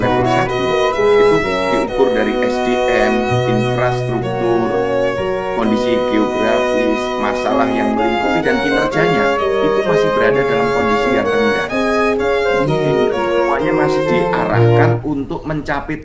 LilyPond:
<<
  \new Staff \with { instrumentName = "violin" } { \time 4/4 \tempo 4 = 128 b'8 cis''8 dis''4 e''2 | dis''1~ | dis''4 cis''2. | dis''1~ |
dis''4 f''4 fis''4 f''4 | dis''2 f''2 | fis''4 gis''4 f''4 dis''4 | cis''4 c''2 ais'4 | }
  \new Staff \with { instrumentName = "flute" } { \time 4/4 fis'4 b'2 ais'4 | fis'1~ | fis'2. ais'4 | b'1 |
gis'2 ais'8 c''8 cis''4~ | cis''4 c''4 cis''2~ | cis''4 dis''4 cis''8 c''8 ais'4~ | ais'2 a'4 f'4 | }
  \new Staff \with { instrumentName = "horn" } { \time 4/4 dis'8 e'8 fis'4 gis'4 cis'4 | b1~ | b4 ais4 cis'4 fis'4~ | fis'1~ |
fis'4 f'8 dis'8 cis'8 dis'8 f'8 cis'8 | ais'4 gis'2. | ais'4 gis'2 fis'4 | f'4 fis'4 f'8 dis'8 d'4 | }
  \new Staff \with { instrumentName = "tuba" } { \time 4/4 b,4 b8 ais8 gis4 fis4 | b2. b,4~ | b,4 fis4 ais4 fis4 | b1 |
c'4 cis'8 c'8 ais4 gis4 | g4 gis4 cis4 cis'8 c'8 | ais4 c'4 cis'4 fis8 gis8 | ais4 dis4 f4 ais,4 | }
>>